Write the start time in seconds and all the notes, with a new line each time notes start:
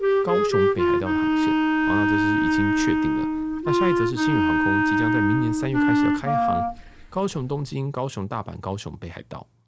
0.00 G4
0.25 G#4
0.50 G4
0.76 F4
1.02 D#4
3.62 F4
4.12 D#4
5.69 D4
6.21 A#3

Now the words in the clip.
高雄北海道的航线啊，那这是已经确定了。那下一则是星宇航空即将在明年三月开始要开航高雄东京、高雄大阪、高雄北海道，